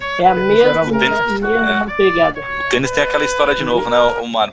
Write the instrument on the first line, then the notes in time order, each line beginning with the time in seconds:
oboe
0.00 C#5
0.24 B4
0.92 A#4
1.41 F#4
1.87 D5
2.34 C#5
2.83 B4
3.76 A#4